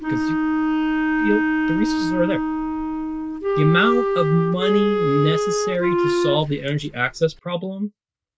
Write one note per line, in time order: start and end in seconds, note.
0.00 3.41 D#4
3.41 4.57 G4
4.57 5.76 G#4
5.79 6.38 F4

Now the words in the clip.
Because you you know the resources are there. The amount of money necessary to solve the energy access problem